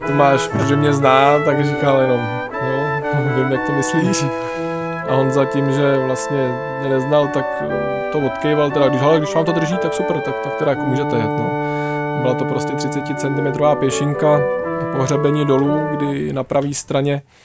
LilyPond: <<
  \new Staff \with { instrumentName = "trumpet" } { \time 4/4 \tempo 4 = 119 b'4 a'4 e''4 fis''4 | g''4 a''4 fis''4 a''4 | gis''2 a''2~ | a''2.~ a''16 g''8.~ |
g''4~ g''16 a''4 b''16 ais''16 a''8 g''8.~ | g''4~ g''16 fis''2~ fis''8.~ | fis''2. d''4~ | d''2 cis''4 d''4 | }
  \new Staff \with { instrumentName = "horn" } { \time 4/4 gis'4 e'4 a'2 | b'4 a'2 b'4~ | b'2 c''2~ | c''2~ c''16 d''4.~ d''16~ |
d''16 e''4 d''2~ d''8.~ | d''16 cis''4 a'2~ a'8.~ | a'2 fis'2 | b'2 a'2 | }
  \new Staff \with { instrumentName = "trombone" } { \time 4/4 e'4 cis'2 d'4~ | d'4 e'4 d'8 e'8 fis'4 | e'1~ | e'2~ e'16 fis'4 g'8.~ |
g'16 e'4 fis'4 g'8 fis'8 e'8 d'16~ | d'16 e'4 d'2~ d'8.~ | d'2.~ d'8 cis'8 | b4 e'2 d'4 | }
  \new Staff \with { instrumentName = "tuba" } { \time 4/4 e4 a,4 a4 d'8 cis'8 | b4 cis'4 d'4 dis'4 | e'4 e4 a2~ | a2~ a16 d'8 cis'8 b8.~ |
b16 cis'4 d'4 g4 a8.~ | a4~ a16 d2~ d8.~ | d2 d'8 ais8 b8 a8 | g8 fis8 e4 a4 fis4 | }
>>